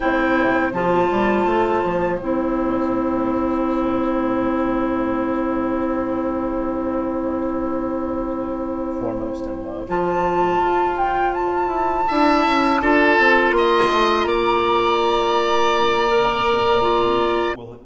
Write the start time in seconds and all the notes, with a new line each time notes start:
0.00 C4 E4 C5 G5
0.72 F3 F4 A5
1.10 G3
1.46 A3
1.84 F3
2.16 C4 E4 G5
9.87 F3 F4 A5
10.60 F4
10.97 G5
11.33 A5
11.67 E4
12.07 D4 E4 E5
12.46 C#4
12.81 D4 F4 A4
13.18 C4
13.51 A#3 C6
13.57 D#5
13.92 A3
14.24 A#3 D5 A#5
16.08 A#4
16.81 F4